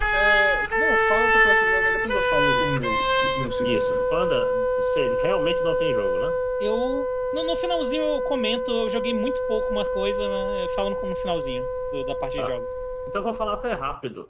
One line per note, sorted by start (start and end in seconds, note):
0.00 0.68 G#4
0.70 2.09 A4
2.09 2.78 B4
2.82 3.48 C5
3.48 13.94 B4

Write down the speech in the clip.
É, não, fala o teu próximo jogo aí, depois eu falo o meu, o meu segundo. Isso. Panda, você realmente não tem jogo, né? Eu. No, no finalzinho eu comento, eu joguei muito pouco uma coisa, mas falando como no finalzinho do, da parte de ah. jogos. Então vou falar até rápido.